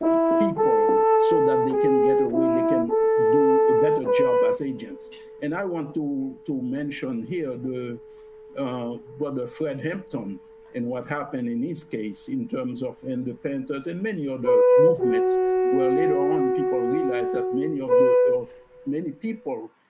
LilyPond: \new Staff \with { instrumentName = "horn" } { \time 4/4 \tempo 4 = 104 e'4 a'2 gis'4 | e'4 a'2 b'4 | a'1~ | a'1~ |
a'1~ | a'1~ | a'4 b'4 fis'2~ | fis'2. b'4 | }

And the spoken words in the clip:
people so that they can get away, they can do a better job as agents. And I want to to mention here the uh, brother Fred Hampton and what happened in his case in terms of independence and many other movements, where later on people realized that many of the of many people